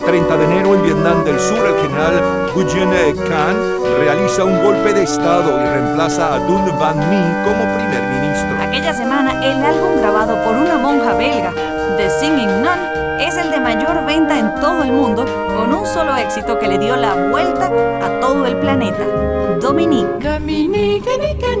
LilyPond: <<
  \new Staff \with { instrumentName = "flute" } { \time 4/4 \tempo 4 = 95 b'4. cis''8 d''4 cis''4 | b'4 cis''4 d''4 e''4 | fis''2 a''4 g''4~ | g''1~ |
g''16 f''2 g''4.~ g''16~ | g''1 | ais''4 gis''4 f''2~ | f''4 dis''2 cis''4 | }
  \new Staff \with { instrumentName = "clarinet" } { \time 4/4 fis'4 g'4 b'4 ais'4 | fis'4 ais'4 b'4 a'4~ | a'2. b'4~ | b'2~ b'16 c''4 g'8.~ |
g'16 c''4 ais'2~ ais'8.~ | ais'2. c''4 | ais'4 c''4 gis'2 | ais'2 gis'2 | }
  \new Staff \with { instrumentName = "horn" } { \time 4/4 d'4. e'8 fis'8 g'8 cis'4 | d'4 fis'2 e'4 | d'1~ | d'2~ d'16 dis'4.~ dis'16~ |
dis'4~ dis'16 d'4 dis'4.~ dis'16~ | dis'1~ | dis'2 cis'2~ | cis'2 c'4 f'4 | }
  \new Staff \with { instrumentName = "bassoon" } { \time 4/4 b8 a8 g4 fis8 e8 fis4 | b,4 fis4 b4 cis'4 | d'2 fis4 g4~ | g2~ g16 c'4 ais8.~ |
ais16 gis4 ais4 dis4.~ dis16~ | dis4~ dis16 dis'4~ dis'16 d'8 c'8 ais8 | gis8 g8 gis4 cis4 cis'8 c'8 | ais8 gis8 fis4 gis4 cis4 | }
>>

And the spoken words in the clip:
30 de enero en Vietnam del Sur, el general Nguyen Khan realiza un golpe de Estado y reemplaza a Dun Van Minh como primer ministro. Aquella semana, el álbum grabado por una monja belga, The Singing Nun, es el de mayor venta en todo el mundo, con un solo éxito que le dio la vuelta a todo el planeta. Dominique. Dominique, nique,